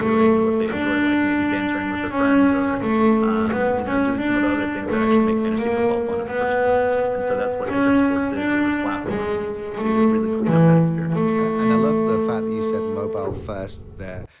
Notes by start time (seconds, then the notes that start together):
0.00 A3
0.72 D4
2.11 C#4
2.81 A3
3.51 B3
3.86 C#4
4.17 D4
4.90 A3
5.58 A#3
6.28 B3
7.69 C#4
8.36 D4
9.09 G#3
9.78 A3
10.47 E3
11.15 A3